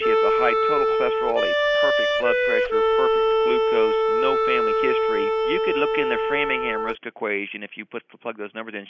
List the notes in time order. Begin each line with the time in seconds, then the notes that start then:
0.00 A4
1.35 D5
2.22 B4
2.69 A4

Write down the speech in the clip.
She has a high total cholesterol, a perfect blood pressure, perfect glucose, no family history. You could look in the Framingham risk equation if you put plug those numbers in.